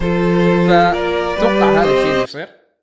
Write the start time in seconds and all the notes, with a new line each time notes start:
0.00 F3 F4 A4 C5
0.90 A#3 A#4 D5
1.36 G3 G4 B4
1.81 C4 C5 D#5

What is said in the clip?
فتوقع هذا الشيء إنه يصير